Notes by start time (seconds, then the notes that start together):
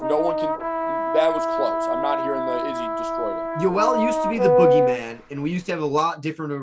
0.00 D#4
0.59 E4
3.76 D#4
4.36 B3